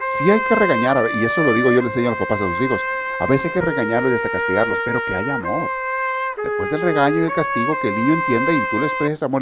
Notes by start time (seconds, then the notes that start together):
0.00 C5
0.88 D5
1.79 C5
3.60 A#4
5.44 C5
6.37 G#4
7.27 C#5
7.71 C5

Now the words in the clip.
Sí hay que regañar, y eso lo digo yo le enseño a los papás a sus hijos. A veces hay que regañarlos y hasta castigarlos, pero que haya amor. Después del regaño y el castigo, que el niño entienda y tú le expreses amor,